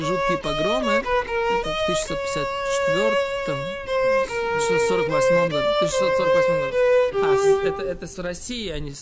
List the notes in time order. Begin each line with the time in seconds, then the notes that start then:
0.00 C#5
0.43 D#5
0.82 C#5
1.04 B4
1.27 A#4
1.63 D#5
2.06 C#5
3.86 C5
4.28 A#4
5.09 C5
5.50 D5
5.90 C5
6.71 B4
7.11 G4